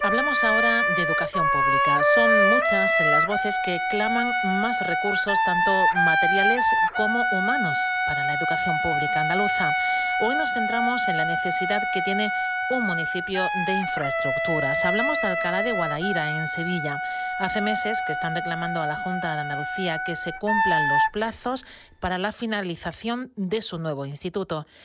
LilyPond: \new Staff \with { instrumentName = "trumpet" } { \time 4/4 \tempo 4 = 91 d''2 cis''4 d''4 | e''4 fis''2. | a''4 g''4 a''8 fis''4.~ | fis''1~ |
fis''1~ | fis''16 gis''8. fis''16 e''2~ e''8.~ | e''16 fis''2.~ fis''8.~ | fis''2. a''4 | }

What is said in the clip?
Hablamos ahora de educación pública. Son muchas las voces que claman más recursos, tanto materiales como humanos, para la educación pública andaluza. Hoy nos centramos en la necesidad que tiene un municipio de infraestructuras. Hablamos de Alcalá de Guadaira, en Sevilla. Hace meses que están reclamando a la Junta de Andalucía que se cumplan los plazos para la finalización de su nuevo instituto.